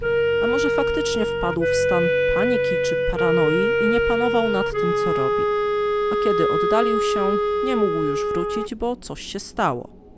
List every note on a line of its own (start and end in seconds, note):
0.01 1.58 A#4
1.58 3.15 B4
3.15 4.72 A#4
4.72 8.67 G#4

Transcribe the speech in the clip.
A może faktycznie wpadł w stan paniki czy paranoi i nie panował nad tym, co robi a kiedy oddalił się, nie mógł już wrócić, bo coś się stało.